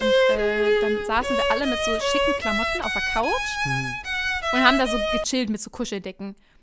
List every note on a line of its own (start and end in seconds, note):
0.00 0.36 C5
0.36 1.17 G#4
1.22 1.62 C#5
1.62 2.00 D#5
2.00 2.40 C#5
2.41 2.81 E5
2.82 3.22 F#5
3.23 4.03 G#5
4.04 4.42 F#5
4.42 4.82 E5
4.84 5.24 D#5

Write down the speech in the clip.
Und äh, dann saßen wir alle mit so schicken Klamotten auf der Couch Hm. und haben da so gechillt mit so Kuscheldecken.